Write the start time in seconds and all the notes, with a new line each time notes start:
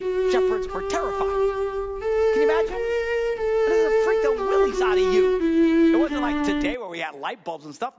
0.00 F#4
0.68 G4
2.01 A4
2.73 A#4
3.37 A4
4.37 G4
4.72 F#4
5.40 E4
6.08 D4